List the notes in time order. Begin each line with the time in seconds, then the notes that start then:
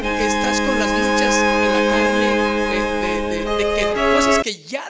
0.00 G#3 D#4 C5 G#5
3.45 G#4 D#5
3.94 C#4 C#5 E5